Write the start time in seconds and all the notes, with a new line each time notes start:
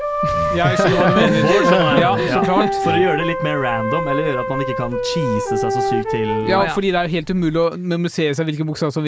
0.00 D5
0.59 D#5
0.93 D5
1.20 C5
2.03 B4
2.34 G4
3.18 C5
4.90 B4
5.45 G4
6.04 A4